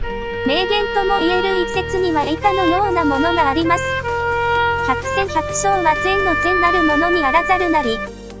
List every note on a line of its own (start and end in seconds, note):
0.03 2.41 A#4
2.41 2.81 C5
2.83 3.63 A#4
3.64 4.03 C5
4.03 5.03 A#4
5.03 5.23 C5
5.27 8.08 D5